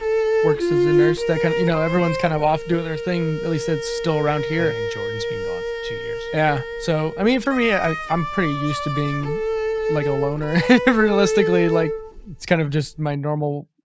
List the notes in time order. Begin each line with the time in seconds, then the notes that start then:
0.00 A4
0.58 F4
1.16 A#4
1.73 C5
2.33 A#4
7.51 D#5
8.08 D5
9.24 A4
10.41 B4
10.96 A4